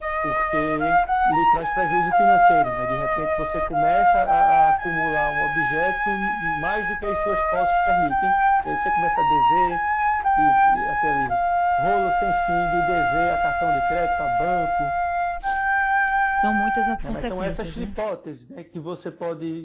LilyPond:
\new Staff \with { instrumentName = "flute" } { \time 4/4 \tempo 4 = 113 dis''4. f''8 fis''8 ais''8 gis''4 | f''4 dis''2 f''4 | g''4 gis''2.~ | gis''4~ gis''16 dis''4 f''4 g''8.~ |
g''16 gis''4 ais''4 gis''4 g''8.~ | g''16 gis''4 f''2~ f''8.~ | f''1~ | f''4 g''2. | }